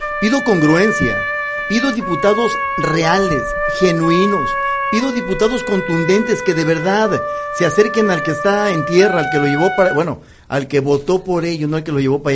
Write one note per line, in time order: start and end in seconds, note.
0.00 1.98 D5
2.00 3.00 C#5
3.01 4.00 D5
4.00 4.99 C#5
4.99 6.99 B4
7.02 8.99 D5
8.99 9.99 F#5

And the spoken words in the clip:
Pido congruencia, pido diputados reales, genuinos, pido diputados contundentes que de verdad se acerquen al que está en tierra, al que lo llevó para, bueno, al que votó por ello, no al que lo llevó para